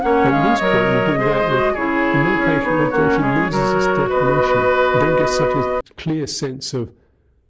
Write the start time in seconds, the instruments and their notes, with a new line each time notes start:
0.00 bassoon A#3, clarinet C#4, oboe C#5, flute F#5
0.29 bassoon G#3, flute F5
0.58 bassoon F#3, clarinet A#4, flute D#5
1.16 bassoon G#3, clarinet G#4, oboe C5
1.46 clarinet F#4
1.73 bassoon C#3, clarinet E4, oboe G#4, flute C#5
2.37 bassoon C#4
2.61 bassoon B3, clarinet D#4
2.90 bassoon A#3, clarinet C#4, oboe F#4
3.19 bassoon G#3, oboe G#4
3.50 bassoon F#3, clarinet F#4, oboe A#4
4.09 bassoon B3, oboe B4, flute D#5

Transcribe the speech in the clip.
And at this point, when you do that, the, the meditation object actually loses its definition. You don't get such a clear sense of